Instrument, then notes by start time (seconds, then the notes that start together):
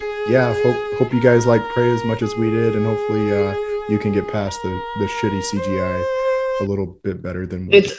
violin
0.00 G#4
1.11 A#4
2.20 G#4
4.45 A#4
5.56 C5